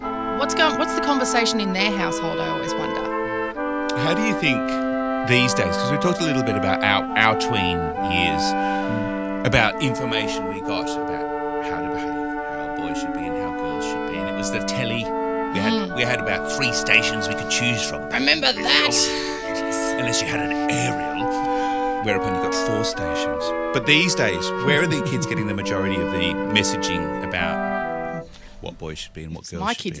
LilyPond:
<<
  \new Staff \with { instrumentName = "flute" } { \time 4/4 \tempo 4 = 68 a'2 b'4 c''4 | d''4 e''4 d''4 e''4 | fis''4 g''4 e''2 | fis''1 |
e''4. d''2~ d''8~ | d''2 e''4 fis''4 | g''4 fis''8 e''8 d''4 cis''4~ | cis''4 b'2 e''4 | }
  \new Staff \with { instrumentName = "oboe" } { \time 4/4 e'2 b'4. a'8 | g'1 | a'4 b'2 a'4~ | a'2. b'4~ |
b'4 a'4 fis'2~ | fis'4 a'2. | b'4 cis''4 fis'8 gis'8 ais'4~ | ais'4 b'4 a'4 g'4 | }
  \new Staff \with { instrumentName = "clarinet" } { \time 4/4 c'2 e'2 | d'4 c'4 g4 c'4~ | c'4 d'2 cis'4 | d'1~ |
d'4 cis'4 a2~ | a4 fis'4 e'4 d'4~ | d'4 cis'4 d'8 e'8 fis'4~ | fis'8 e'8 d'2 b4 | }
  \new Staff \with { instrumentName = "bassoon" } { \time 4/4 a,4 a4 gis4 a4 | b4 c'4 b4 c'4 | a4 g2 a4 | d2 d'8 cis'8 b8 a8 |
g4 a4 d2~ | d4 d'4 cis'4 d'4 | b4 ais4 b4 fis4~ | fis4 g4. fis8 g8 e8 | }
>>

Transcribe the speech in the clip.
What's going? What's the conversation in their household? I always wonder. How do you think these days? Because we talked a little bit about our our tween years, mm. about information we got about how to behave, how boys should be, and how girls should be, and it was the telly. We had mm. we had about three stations we could choose from. back Remember in the that? olden days, Unless you had an aerial, whereupon you got four stations. But these days, where are the kids getting the majority of the messaging about what boys should be and what girls My should kids, be?